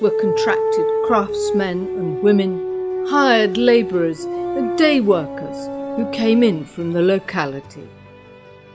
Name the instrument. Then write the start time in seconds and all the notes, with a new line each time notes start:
horn
0.00 A4
1.25 G#4
1.67 F#4
4.17 F4
5.02 C#4